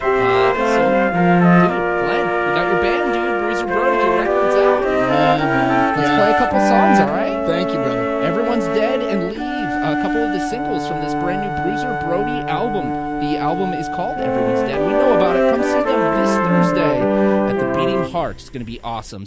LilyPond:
<<
  \new Staff \with { instrumentName = "flute" } { \time 4/4 \tempo 4 = 106 e''4 f''4. dis''8 d''4~ | d''2~ d''8 c''4 d''8~ | d''8 dis''8 f''8 g''4 fis''4 g''8~ | g''8 e''2.~ e''8~ |
e''8 fis''2.~ fis''8~ | fis''1~ | fis''2 d''4 e''8 d''8 | c''2 b'4 c''4 | }
  \new Staff \with { instrumentName = "trumpet" } { \time 4/4 c''2 ais'8 a'8 ais'4~ | ais'2~ ais'8 c''4 g'8~ | g'4 a'8 ais'8 a'4. b'8~ | b'8 a'2.~ a'8~ |
a'1~ | a'1~ | a'2 g'2 | a'2 g'2 | }
  \new Staff \with { instrumentName = "horn" } { \time 4/4 g'4 c'4 f'2~ | f'1 | g'8 dis'4 e'4 d'4.~ | d'8 cis'2.~ cis'8~ |
cis'8 d'2.~ d'8~ | d'1~ | d'4 c'4 d'4 c'8 d'8 | e'4 d'2 e'4 | }
  \new Staff \with { instrumentName = "cello" } { \time 4/4 c'8 ais8 a8 g8 f4 ais4~ | ais2~ ais8 a4 b8~ | b8 c'4 cis'4 d'4 g8~ | g8 a2.~ a8~ |
a8 d'2 d4.~ | d1~ | d4 a4 b4 c'8 b8 | a8 g8 f8 d8 g4 c4 | }
>>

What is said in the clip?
Uh, so, dude, Glenn, we got your band, dude. Bruiser Brody, your record's out. Yeah, man. Let's yeah. play a couple songs, all right? Thank you, brother. Everyone's Dead and Leave, a couple of the singles from this brand new Bruiser Brody album. The album is called Everyone's Dead. We know about it. Come see them this Thursday at the Beating Heart. It's going to be awesome.